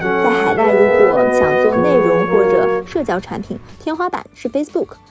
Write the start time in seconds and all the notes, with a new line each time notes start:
0.00 F#3 C#4 A4 F#5
0.57 G#3 B3 G#4 E5
0.88 A#3
1.15 B3 F#4 D#5
1.71 F3 G#4 C#5
2.26 F#3 A#3 F#4